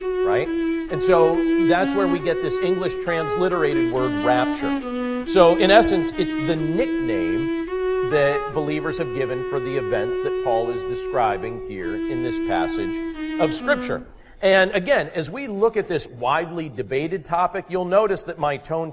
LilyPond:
\new Staff \with { instrumentName = "viola" } { \time 4/4 \tempo 4 = 137 fis'4 e'4 fis'4 e'4 | cis'4 fis'2 gis'4 | fis'8 e'8 d'4. cis'8 b4 | e'2 dis'4 e'4~ |
e'4. fis'4 gis'4 fis'8~ | fis'1~ | fis'2. e'4~ | e'2 dis'4 b4 | }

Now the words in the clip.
right? And so that's where we get this English transliterated word rapture. So in essence, it's the nickname that believers have given for the events that Paul is describing here in this passage of scripture. And again, as we look at this widely debated topic, you'll notice that my tone